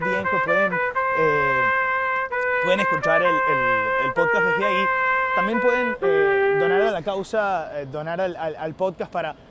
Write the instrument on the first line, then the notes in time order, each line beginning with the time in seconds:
trumpet
0.00 B4
0.23 C5
0.47 D5
0.70 B4
0.95 C5
2.30 B4
2.77 C5
3.01 D5
3.24 C5
4.15 A#4
4.61 C5
5.52 B4
6.02 G4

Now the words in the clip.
de Anchor, pueden, eh, pueden escuchar el, el- podcast desde ahí. También pueden donar a la causa, donar al, al- al podcast para,